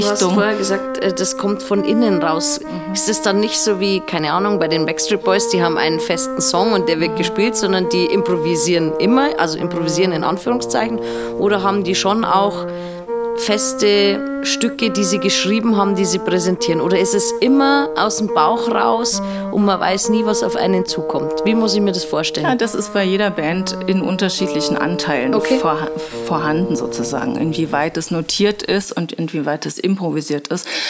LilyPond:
\new Staff \with { instrumentName = "bassoon" } { \time 4/4 \tempo 4 = 69 c'2 d'4 dis'4~ | dis'4 dis4 ais4 c'8 ais8 | a4 ais4 dis4 f4 | ais,2 f4 ais8 c'8 |
cis'4 c'4 a4 ais4 | dis4 ais4 g8 gis8 ais4 | dis2 gis4 fis4 | d4 dis4 ais,2 | }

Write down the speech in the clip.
Du hast vorher gesagt, äh, das kommt von innen raus. Mhm. Ist es dann nicht so wie, keine Ahnung, bei den Backstreet Boys, die haben einen festen Song und der wird mhm. gespielt, sondern die improvisieren immer, also improvisieren in Anführungszeichen, oder haben die schon auch feste Stücke, die Sie geschrieben haben, die Sie präsentieren? Oder ist es immer aus dem Bauch raus und man weiß nie, was auf einen zukommt? Wie muss ich mir das vorstellen? Ja, das ist bei jeder Band in unterschiedlichen Anteilen okay. vor, vorhanden sozusagen, inwieweit es notiert ist und inwieweit es improvisiert ist.